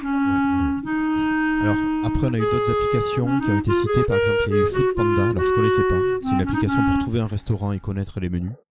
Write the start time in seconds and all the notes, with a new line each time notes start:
0.00 C#4
0.82 D#4
2.37 G#4
3.22 C#4
3.39 D#4
3.66 F4
3.85 G#4
4.08 A#4
4.49 G#4
4.71 F#4
4.94 F4
5.35 F#4
6.20 C4
6.42 C#4
6.52 D#4
6.64 C#4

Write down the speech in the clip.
Ouais, ouais, ouais. Alors, après, on a eu d'autres applications qui ont été citées. Par exemple, il y a eu Food Panda. Alors, je connaissais pas. C'est une application pour trouver un restaurant et connaître les menus.